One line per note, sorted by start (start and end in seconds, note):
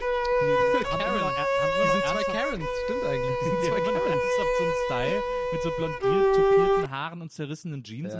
0.00 0.84 B4
0.84 2.55 C#5
2.60 6.00 B4
6.00 6.86 G4